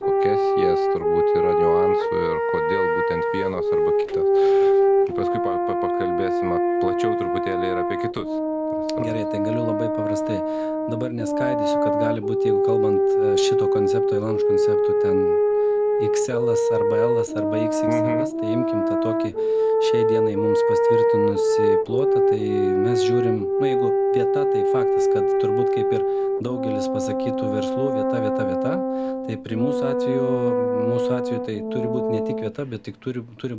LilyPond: \new Staff \with { instrumentName = "horn" } { \time 4/4 \tempo 4 = 59 g'4 gis'4 ais'4. gis'8 | g'4 f'2. | dis'2. d'4 | g'2 gis'2 |
ais'4 dis'4 e'4 a'4 | ais'4 a'8 g'8 fis'4 g'4~ | g'2 c'2~ | c'4 b2 a4 | }